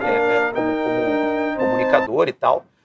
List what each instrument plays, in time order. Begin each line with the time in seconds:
0.00 tuba A#3, trombone D4, horn A#4, trumpet F5
0.53 trombone D#4, tuba D#4, trumpet G5
1.04 tuba D4
1.54 tuba C4, horn C5, trumpet A5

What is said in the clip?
É, é, como, como comunicador e tal.